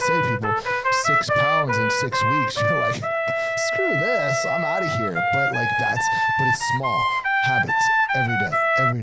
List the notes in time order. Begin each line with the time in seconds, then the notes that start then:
0.00 B4
0.43 A4
0.64 B4
0.84 C5
1.03 E5
1.28 D5
1.67 B4
2.12 C5
2.56 D5
3.02 E5
5.14 F5
5.53 G#5
5.95 A5
6.59 A#5
6.82 C6
7.23 G5
7.67 A5
8.08 G5
8.28 F#5
8.51 E5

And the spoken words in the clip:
say to people six pounds in six weeks you're like screw this i'm out of here. But like that's but it's small habits every day every